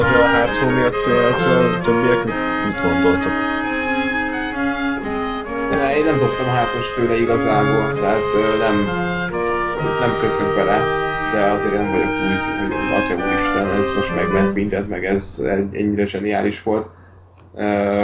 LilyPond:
<<
  \new Staff \with { instrumentName = "oboe" } { \time 4/4 \tempo 4 = 132 ais'4 c''8 cis''8 dis''4 f''8 dis''8 | cis''4 dis''4 f''4 dis''4 | gis''4. fis''8 f''4 dis''4 | cis''4 dis''2. |
f''4. dis''2 f''8~ | f''8 d''4 dis''2~ dis''8~ | dis''2 g''2 | gis''4 g''8 f''8 dis''4 d''4 | }
  \new Staff \with { instrumentName = "oboe" } { \time 4/4 f'8 g'8 gis'8 ais'8 c''2 | ais'4 gis'2.~ | gis'1~ | gis'8 g'8 c''2. |
cis''4. c''2~ c''8~ | c''8 ais'2. g'8~ | g'2 ais'2 | c''4 d''4 c''4. b'8 | }
  \new Staff \with { instrumentName = "clarinet" } { \time 4/4 cis'4 dis'4 gis'4 a'4 | f'4 dis'4 cis'4 dis'4~ | dis'8 cis'8 dis'4 cis'4 c'4 | cis'4 gis'2.~ |
gis'1~ | gis'8 f'4 g'2~ g'8~ | g'8 dis'8 g'4 dis'2~ | dis'4 d'4 g'4 gis'8 g'8 | }
  \new Staff \with { instrumentName = "double bass" } { \time 4/4 ais4 gis4. fis8 f4 | ais4 c'4 cis'2 | c'2 cis'4 gis4 | ais4 gis2. |
cis'8 cis4 gis2 f8~ | f8 ais4 dis2~ dis8~ | dis2. dis'4 | c'4 b4 c'4 f8 g8 | }
>>